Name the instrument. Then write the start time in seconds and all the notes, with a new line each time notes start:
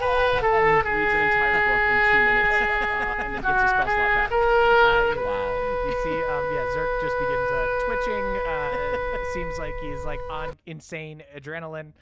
oboe
0.00 B4
0.42 A4
0.83 G#4
3.42 F#4
3.85 G#4
4.30 A#4
5.15 B4